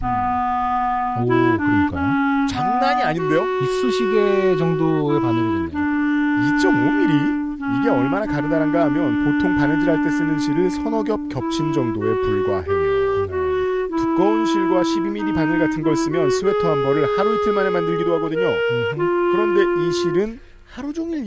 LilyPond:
\new Staff \with { instrumentName = "clarinet" } { \time 4/4 \tempo 4 = 95 b2 e'8 d'8 cis'4 | b4 fis'2. | e'4 d'2. | cis'4 d'2.~ |
d'2 e'4 fis'4 | g'4 fis'4 e'2 | dis'4 e'8 fis'8 gis'2~ | gis'4 ais'4 f'2 | }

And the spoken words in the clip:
음. 오, 그러니까요. 장난이 아닌데요? 이쑤시개 정도의 바늘이겠네요. 2.5mm? 이게 얼마나 가느다란가 하면 보통 바느질 할때 쓰는 실을 서너 겹 겹친 정도에 불과해요. 네. 두꺼운 실과 12mm 바늘 같은 걸 쓰면 스웨터 한 벌을 하루 이틀 만에 만들기도 하거든요. 음흠. 그런데 이 실은 하루 종일